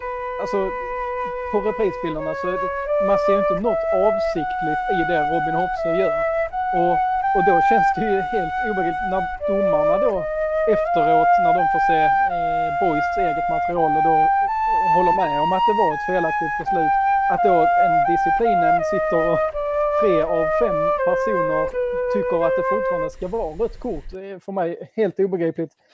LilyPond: \new Staff \with { instrumentName = "flute" } { \time 4/4 \tempo 4 = 83 b'2. cis''4 | d''4 e''4 fis''2 | e''4 fis''4 g''4 fis''4~ | fis''4 d''4 dis''4 f''4 |
g''4 f''2 g''4 | a''4 ais''4 gis''4 g''4 | f''4 g''8 f''8 dis''4 d''4 | dis''8 d''8 c''4 b'4 c''4 | }